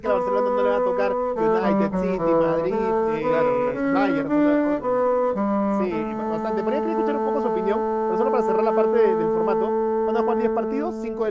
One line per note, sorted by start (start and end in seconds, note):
0.03 1.35 B3
1.35 1.61 A3
1.61 1.87 G3
1.91 2.16 F#3
2.16 2.69 E3
2.69 3.21 A3
3.21 3.73 B3
3.73 4.26 C#4
4.27 4.81 D4
4.81 5.34 B3
5.34 5.88 G3
5.89 11.25 A3